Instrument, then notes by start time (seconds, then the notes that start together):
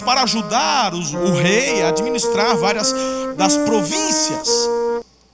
bassoon
0.00 G#3
1.12 F3
1.64 D#3
2.20 A#3
2.80 C4
3.36 D4
3.89 D#4
4.45 A#3